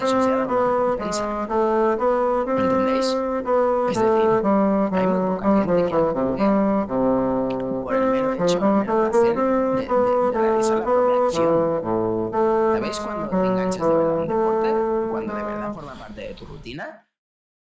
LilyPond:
\new Staff \with { instrumentName = "bassoon" } { \time 4/4 \tempo 4 = 122 c'4 b4 gis4 a4 | b4 c'2 b4 | a4 g4 fis4 g8 f8 | e8 c8 g4 c2 |
c'4 f8 g8 a8 ais8 c'4 | b4 a4 b4 e4 | a,4 a4 gis4 fis4 | e4 a2 gis4 | }